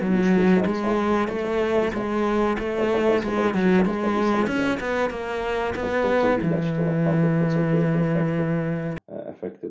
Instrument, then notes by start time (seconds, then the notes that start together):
cello
0.00 F#3
0.65 G#3
1.28 A3
1.93 G#3
2.58 A3
3.22 G#3
3.54 F#3
3.85 G#3
4.47 C#4
4.80 B3
5.10 A#3
5.75 B3
6.41 E3